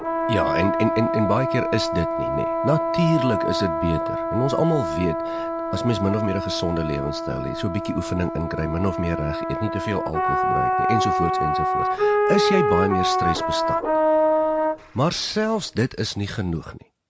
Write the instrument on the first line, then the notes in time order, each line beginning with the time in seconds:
trombone
0.00 E4
10.13 F#4
11.98 G#4
12.89 F#4
13.37 E4
13.85 D#4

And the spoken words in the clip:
Ja, en en en, en baie keer is dit nie, nê. Nee. Natuurlik is dit beter. En ons almal weet as mens min of meer 'n gesonde lewenstyl het, so 'n bietjie oefening inkry, min of meer reg eet, nie te veel alkohol gebruik nie ensovoorts ensovoorts, is jy baie meer stresbestand. Maar selfs dit is nie genoeg nie.